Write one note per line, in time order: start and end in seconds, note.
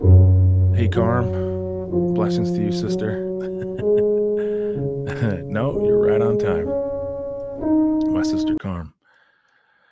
0.01 0.94 F#2
0.94 1.90 F#3
1.91 2.86 F3
2.86 3.79 F#3
3.79 4.74 G#3
4.75 5.70 C#3
5.74 6.64 G#3
6.64 7.59 C#4
7.61 8.56 D#4